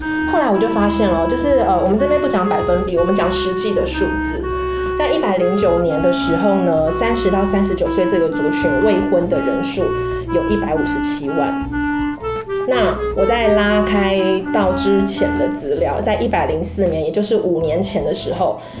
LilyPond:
\new Staff \with { instrumentName = "clarinet" } { \time 4/4 \tempo 4 = 123 dis'4 e'2. | fis'4 gis'4 fis'2 | dis'4 fis'2 gis'4 | cis'2 fis'2 |
e'4 d'2 cis'4 | fis'4 e'4 d'4 cis'4 | d'4 a'8 g'8 fis'8 gis'8 a'8 g'8 | fis'4 e'8 d'8 cis'4 d'4 | }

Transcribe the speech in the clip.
后来我就发现了，就是呃，我们这边不讲百分比，我们讲实际的数字。在一百零九年的时候呢，三十到三十九岁这个族群未婚的人数有一百五十七万。那我再拉开到之前的资料，在一百零四年，也就是五年前的时候，